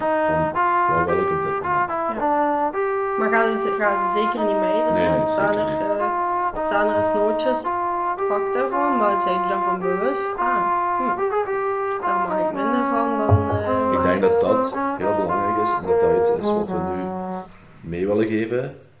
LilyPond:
\new Staff \with { instrumentName = "trombone" } { \time 4/4 \tempo 4 = 110 dis'4 f'4 g'4 f'8 e'8 | d'4 g'2 f'4 | dis'2. f'4 | dis'2 f'4 g'4 |
f'2 g'4 f'4~ | f'8 g'16 gis'16 g'4 f'8 dis'8 cis'4~ | cis'4 c'4 ais8 c'8 cis'8 dis'8 | f'4 ais4 gis8 fis4. | }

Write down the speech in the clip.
van wat wil ik op dit moment. Maar gaan ze, gaan ze zeker niet mijden. Nee, hè? nee, staan, er, eh, staan er eens nootjes, pak daarvan, maar zijn jullie daarvan bewust? Ah, hm, daar mag ik minder van dan eh Ik denk dat dat heel belangrijk is en dat dat iets is wat we nu mee willen geven.